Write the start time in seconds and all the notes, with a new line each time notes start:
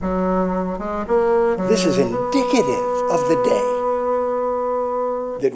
0.01 F#3
0.78 G#3
1.07 A#3
1.56 F#3
2.10 B3